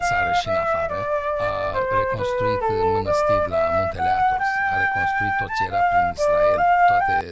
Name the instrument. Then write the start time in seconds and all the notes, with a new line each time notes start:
flute
0.00 F5
0.45 E5
0.89 D5
1.73 C5
2.17 B4
2.60 A4
3.05 D5
3.50 E5
3.96 F#5
4.39 G5
5.48 A5
5.70 F5
6.17 D5
6.57 F5
7.00 G5